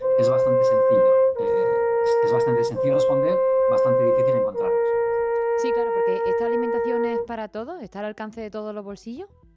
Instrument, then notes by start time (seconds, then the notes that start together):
horn
0.00 C5
1.36 A#4
2.74 C5
4.54 A#4